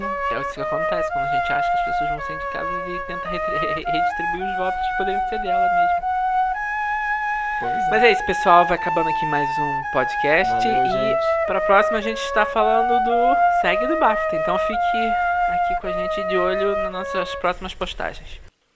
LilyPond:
\new Staff \with { instrumentName = "flute" } { \time 4/4 \tempo 4 = 110 cis''4 dis''4 f''2 | cis''2 dis''4 f''8 gis''8 | fis''2 f''4 fis''4 | gis''2 fis''4 gis''4 |
a''2 gis''4 fis''4 | e''4 dis''4 cis''4 fis''4 | f''4 dis''2 f''4~ | f''4 dis''2 cis''4 | }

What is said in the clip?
né? é isso que acontece quando a gente acha que as pessoas vão ser indicadas e tenta redistribuir os votos que poderiam ser dela mesmo. Pois é. Mas é isso, pessoal. Vai acabando aqui mais um podcast. Valeu, e gente. para a próxima a gente está falando do segue do BAFTA. Então fique aqui com a gente de olho nas nossas próximas postagens.